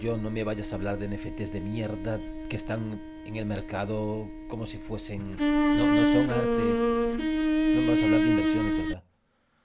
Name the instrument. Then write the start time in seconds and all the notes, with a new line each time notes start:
viola
0.00 D#4
5.39 D4
6.30 A#3
7.18 D#4